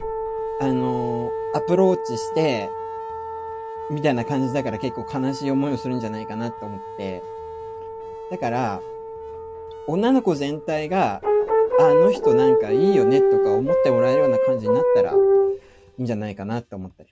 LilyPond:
\new Staff \with { instrumentName = "horn" } { \time 4/4 \tempo 4 = 123 a'1~ | a'1~ | a'1~ | a'1~ |
a'1~ | a'2. gis'8 a'8 | b'4 a'4 g'2 | c''2 b'4 g'4 | }